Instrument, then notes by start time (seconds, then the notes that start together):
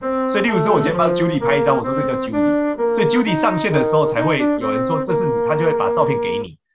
bassoon
0.01 C4
0.46 A3
0.91 F3
1.40 A#3
1.83 C4
2.32 D4
2.77 A#3
3.25 D#4
3.69 D#3
4.16 D#4
4.37 D4
4.60 C4
5.06 A#3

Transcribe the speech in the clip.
所以，例如说，我今天帮 Judy 拍一张，我说这个叫 Judy，所以 Judy 上线的时候才会有人说这是你，他就会把照片给你，